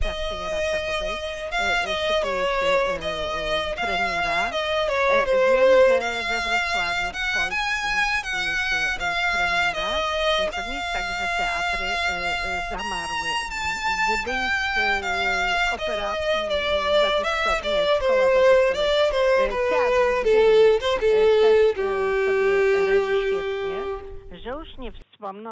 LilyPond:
\new Staff \with { instrumentName = "violin" } { \time 4/4 \tempo 4 = 80 dis''2 f''8 dis''8 cis''4 | dis''4 f''4 dis''8 cis''8 c''4 | f''4. fis''8 gis''4 fis''4 | f''4 dis''4 f''2~ |
f''4 ais''4 a''4 g''4 | f''4 dis''4 d''4 e''8 d''8 | c''4 d''8 c''8 b'4 a'8. c''16 | a'4 g'2. | }